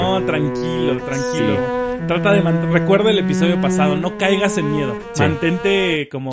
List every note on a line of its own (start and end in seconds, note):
0.00 0.99 B2
1.00 1.99 B3
1.99 2.99 E3
3.01 4.00 F#3
4.00 5.00 G#3
5.00 5.97 A#3